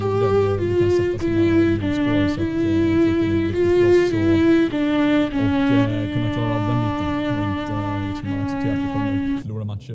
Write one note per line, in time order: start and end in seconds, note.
0.00 0.58 G4
0.58 1.17 F4
1.20 1.79 E4
1.80 2.38 D4
2.38 3.52 E4
3.52 4.10 F4
4.10 4.69 E4
4.71 5.29 D4
5.31 5.88 C#4
5.88 8.23 D4
8.24 9.42 C#4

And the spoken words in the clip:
gjorde, det, det kan sätta sina hjulspår. Så att, eh, jag tror att det är viktigt för oss att och eh, kunna klara av den biten och inte eh, liksom, acceptera att vi kommer förlora matcher.